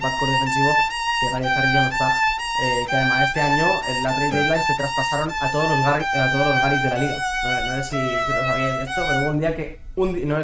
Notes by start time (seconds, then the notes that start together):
0.00 A#5
0.46 A5
0.90 A#5
1.42 G5
1.90 A5
2.38 A#5
2.87 G5
3.34 A5
3.82 A#5
4.08 A5
4.31 G5
4.54 A5
4.78 A#5
5.29 A5
5.99 G5
6.95 F#5
7.92 E5
8.86 F#5